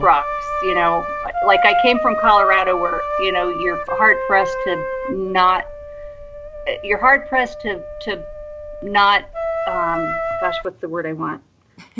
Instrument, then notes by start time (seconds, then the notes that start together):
flute
0.00 D5
1.33 F5
1.94 D#5
2.56 D5
3.87 C5
5.16 D5
9.33 E5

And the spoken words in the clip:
trucks you know like i came from colorado where you know you're hard pressed to not you're hard pressed to to not um gosh what's the word i want